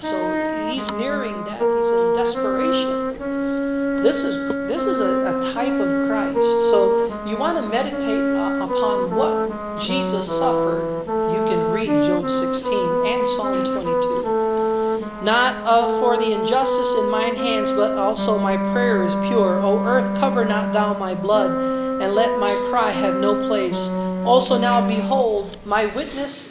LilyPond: \new Staff \with { instrumentName = "bassoon" } { \time 4/4 \tempo 4 = 76 dis'4 gis4 ais4 c'4 | cis'2 c'4 cis'4 | ais4 gis4 cis'4 b8 a8 | gis8 fis8 e4 a4 d'8 c'8 |
b4 c'8 b8 a4 gis4 | a4 b4 c'4 g4~ | g2. c'4 | b4 c'4 fis4 g4 | }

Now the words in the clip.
So he's nearing death. He's in desperation. This is this is a, a type of Christ. So you want to meditate uh, upon what Jesus suffered. You can read Job 16 and Psalm 22. Not uh, for the injustice in mine hands, but also my prayer is pure. O earth, cover not thou my blood, and let my cry have no place. Also now, behold, my witness